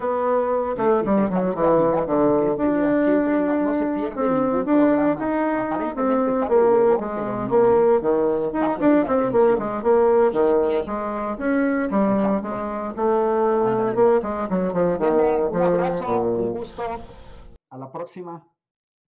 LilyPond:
\new Staff \with { instrumentName = "bassoon" } { \time 4/4 \tempo 4 = 116 b4. a8 g8 fis8 e4 | d4 d'2. | c'4 d'4 dis'4. c'8~ | c'8 ais4 gis4 ais4 dis8~ |
dis8 dis'8 d'8 c'8 ais8 gis8 ais4 | dis4 gis4 cis'4 g4 | gis4 a2 ais8 gis8 | fis8 f8 dis4 f4 ais,4 | }